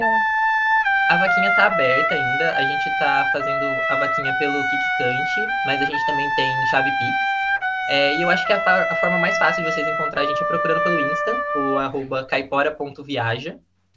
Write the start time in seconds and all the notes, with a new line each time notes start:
0.00 A5
0.84 G5
1.26 F5
1.69 E5
2.09 F#5
2.52 G5
3.39 E5
4.23 F#5
5.47 G5
5.92 A5
6.75 G5
7.61 F#5
8.45 E5
10.16 D5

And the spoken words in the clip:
É, a vaquinha tá aberta ainda. A gente tá fazendo a vaquinha pelo KikCante, mas a gente também tem chave Pix. É, e eu acho que a, a, forma mais fácil de vocês encontrar a gente é procurando pelo Insta, o arroba caipora.viaja.